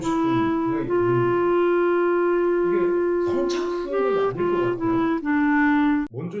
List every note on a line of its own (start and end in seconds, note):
0.00 0.85 E4
0.85 3.89 F4
3.89 4.33 G4
4.34 4.76 F4
4.76 5.20 E4
5.21 6.07 D4